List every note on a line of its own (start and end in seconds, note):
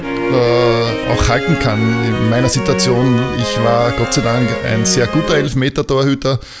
0.00 0.43 A#2
0.00 0.42 C#4
0.00 0.42 F4
0.00 0.43 A#4
0.42 0.85 A#3
0.42 0.84 F4
0.42 1.05 A#4
0.42 0.84 C#5
0.84 1.27 C4
0.84 1.27 D#4
0.84 1.26 D#5
1.09 1.72 G#4
1.27 1.69 C#4
1.27 2.10 C#4
1.27 1.68 F5
1.68 2.10 A#3
1.68 2.32 F#4
1.68 2.10 F#5
2.10 2.52 B3
2.10 2.31 D#4
2.10 2.52 D#5
2.32 2.52 E4
2.32 2.52 B4
2.52 2.96 F#3
2.52 3.36 F#4
2.52 2.94 A#4
2.52 2.95 C#5
2.95 3.39 B3
2.95 3.38 B4
2.95 3.77 D#5
3.38 3.79 G#3
3.38 4.22 G#4
3.38 3.78 C5
3.77 4.00 C#4
3.77 5.04 C#5
3.77 4.61 F5
4.00 4.19 C4
4.19 4.40 A#3
4.19 5.05 A#4
4.43 4.64 G#3
4.63 5.05 F#3
4.63 5.47 D#5
5.05 5.47 G#3
5.05 5.24 G#4
5.05 5.47 C5
5.24 5.45 F#4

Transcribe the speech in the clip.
äh, auch halten kann. In meiner Situation, ich war Gott sei Dank ein sehr guter Elfmeter-Torhüter